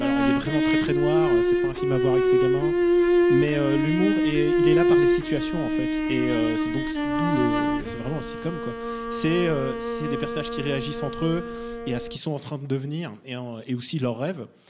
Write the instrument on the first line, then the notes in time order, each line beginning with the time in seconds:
viola
0.00 C#4
0.45 D#4
0.85 F4
1.76 F#4
2.60 F4
3.48 D#4
4.34 F4
5.22 D#4
6.94 D4
7.85 A#3